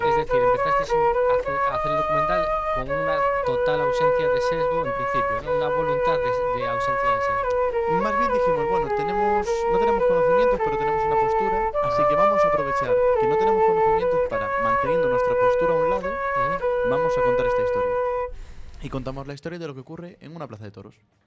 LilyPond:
\new Staff \with { instrumentName = "flute" } { \time 4/4 \tempo 4 = 105 ais'8 b'8 cis''8 ais'8 b'8 cis''8 dis''4~ | dis''4 cis''4 b'2~ | b'8 cis''4 b'2 cis''8~ | cis''4 b'8 ais'8 cis''8 b'8 ais'8 gis'8~ |
gis'8 ais'4 b'4 a'4.~ | a'8 d''4. cis''8 b'8 a'4~ | a'8 b'8 cis''4 b'2 | cis''4 b'2. | }